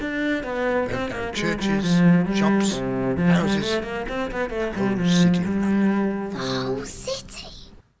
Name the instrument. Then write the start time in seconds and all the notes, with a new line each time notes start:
cello
0.00 D4
0.43 B3
0.92 C4
1.10 A#3
1.36 G#3
1.60 G3
1.82 F3
2.25 G3
2.71 C3
3.17 F3
3.40 G3
3.61 A3
3.83 A#3
4.08 C4
4.31 B3
4.49 A3
4.75 G3
4.97 F3
5.44 G3
6.35 C3